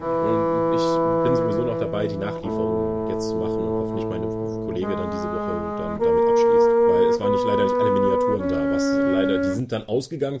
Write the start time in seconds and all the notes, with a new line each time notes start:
0.00 E3
2.42 A2
4.80 G#3
5.98 A#3
7.19 B3
8.37 C#4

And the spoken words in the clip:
ja. Und ich bin sowieso noch dabei, die Nachlieferungen jetzt zu machen und hoffentlich meine Kollege dann diese Woche dann damit abschließt. Weil es waren nicht leider nicht alle Miniaturen da, was leider, die sind dann ausgegangen